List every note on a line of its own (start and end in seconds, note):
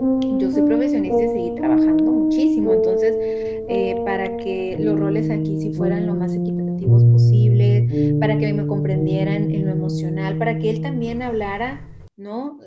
0.00 0.53 C4
0.53 1.05 D4
1.09 1.58 A#3
1.58 2.63 D#4
2.63 3.68 A3
3.68 4.73 A#3
4.74 5.77 D#3
5.77 6.82 F3
6.85 7.89 A#2
7.89 8.92 D3
8.92 11.03 D#3